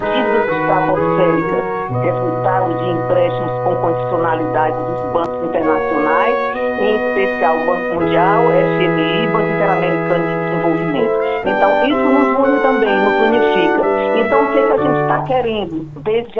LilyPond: <<
  \new Staff \with { instrumentName = "trumpet" } { \time 4/4 \tempo 4 = 126 b'2 cis''2 | dis''1~ | dis''2.~ dis''8. cis''16~ | cis''4.~ cis''16 dis''2~ dis''16~ |
dis''8. e''2.~ e''16~ | e''2.~ e''8 f''8 | g''4 e''4 fis''4 g''4 | fis''4 e''2 d''4 | }
  \new Staff \with { instrumentName = "horn" } { \time 4/4 gis'8 ais'8 b'2 ais'4 | b'1~ | b'2.~ b'8. cis''16~ | cis''4.~ cis''16 b'2~ b'16~ |
b'1~ | b'2. c''4 | d''4 g'4 a'4 g'4 | fis'4 b'4 a'2 | }
  \new Staff \with { instrumentName = "trombone" } { \time 4/4 dis'4 fis'4 gis'4 fis'4~ | fis'1~ | fis'1~ | fis'1~ |
fis'8. gis'2.~ gis'16~ | gis'2. e'4 | d'4 c'2 d'4~ | d'2 cis'4 fis'4 | }
  \new Staff \with { instrumentName = "tuba" } { \time 4/4 gis4 dis4 e4 fis4 | b,1~ | b,2~ b,8. b4 ais16~ | ais4.~ ais16 b2~ b16~ |
b8. e2.~ e16~ | e2. a4 | b4 c'2 b4 | a4 g4 a4 d4 | }
>>